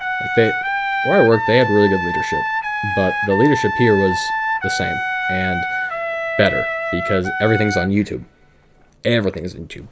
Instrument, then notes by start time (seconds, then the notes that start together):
trumpet
0.00 F#5
0.64 G5
1.31 A5
2.62 G#5
3.29 A5
4.61 F#5
5.90 E5
7.23 F#5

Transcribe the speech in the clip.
Like they where I worked, they had really good leadership, but the leadership here was the same and better because everything's on YouTube. Everything's on YouTube.